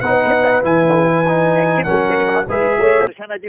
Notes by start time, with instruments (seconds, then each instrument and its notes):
0.00 tuba B3, trombone D#4, horn B4, trumpet F#5
0.62 tuba E3, trombone E4, trumpet G#5
1.28 trombone D#4
1.83 tuba F#3, trombone C#4, horn A#4, trumpet F#5
2.47 tuba G#3, trombone G#4, horn B4, trumpet E5
2.78 tuba A3, horn C#5